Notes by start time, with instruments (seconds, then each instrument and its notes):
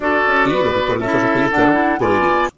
0.00 bassoon D4, clarinet F#4, oboe A4, flute D5
0.26 bassoon C#4
0.49 bassoon B3, oboe B4
0.99 bassoon C#4, clarinet E4, oboe A4, flute E5
1.50 bassoon D4, clarinet D4, flute F#5
1.73 clarinet E4
1.99 bassoon B3, clarinet F4, oboe D5, flute G#5